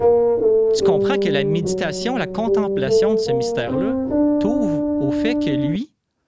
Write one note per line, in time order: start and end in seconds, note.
0.00 0.40 A#3
0.40 0.80 A3
0.80 1.62 G3
1.63 2.45 F#3
2.45 2.87 G3
2.87 3.26 A3
3.26 3.67 A#3
3.68 4.09 C4
4.10 5.75 D4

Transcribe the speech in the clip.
tu comprends que la méditation, la contemplation de ce mystère-là t'ouvre au fait que lui